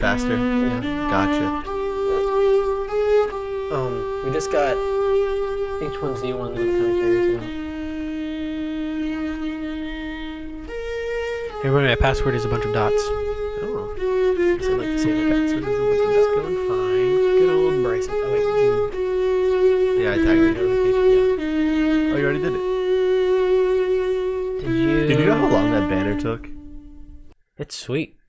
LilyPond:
\new Staff \with { instrumentName = "viola" } { \time 4/4 \tempo 4 = 73 b4 d'4 g'4. gis'8 | g'1 | f'4 dis'2.~ | dis'4 ais'4 gis'2~ |
gis'4 fis'8 f'16 fis'16 dis'4 gis'4 | fis'2 gis'4 fis'4~ | fis'8 e'8 fis'4 dis'4 fis'4~ | fis'2 e'8 d'4. | }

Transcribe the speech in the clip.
faster. yeah. Gotcha. Um, we just got H1Z1 that I'm kind of curious about. Everybody, my password is a bunch of dots. Oh, yes, I'd like to save it. Password is a bunch of Let's dots. go and find good old Bryson. Oh wait, you Yeah, I did you tagged you. notification. Yeah. Oh, you already did it. Did you? Did you know how long that banner took? It's sweet.